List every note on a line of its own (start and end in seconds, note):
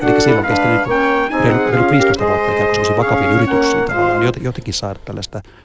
0.00 0.39 D4
0.00 0.23 F#4
0.00 0.44 A4
0.00 0.43 F#5
0.23 0.45 E4
0.39 0.82 G#3
0.39 0.84 B4
0.39 0.86 F5
0.45 0.88 D4
0.84 1.29 A#3
0.84 1.28 C#4
0.84 1.27 C#5
0.84 1.29 G5
1.28 1.74 C4
1.28 1.71 D#4
1.28 1.97 G#4
1.28 1.50 G#5
1.50 1.72 F#5
1.72 2.17 C#4
1.72 1.94 F4
1.72 2.15 F5
1.96 2.16 G4
1.96 2.15 A#4
2.15 3.04 G#3
2.15 3.43 G#4
2.15 3.02 C5
2.15 3.01 D#5
3.01 3.48 C#4
3.01 3.88 C#5
3.01 3.44 F5
3.43 3.89 A#3
3.43 3.86 C#4
3.43 3.88 F#5
3.88 4.32 G#3
3.88 4.34 F4
3.88 4.35 C5
3.88 4.31 F5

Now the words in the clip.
Eli silloin kesti niin kuin reilut, reilut 15 vuotta ikään kuin semmoisiin vakaviin yrityksiin tavallaan jotenkin saada tällaista